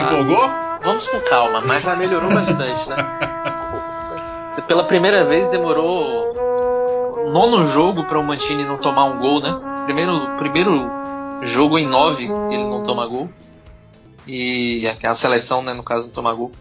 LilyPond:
\new Staff \with { instrumentName = "trombone" } { \time 4/4 \tempo 4 = 147 g'4 e'4 a'8 c''8 b'8 a'8 | g'8 fis'8 e'4. dis'8 e'4~ | e'2.~ e'8 dis'8~ | dis'8 b2 ais4 b8~ |
b4. ais4 dis'4 fis'8~ | fis'8 gis'4 cis'4. c'8 cis'8~ | cis'1~ | cis'4 c'4 gis2 | }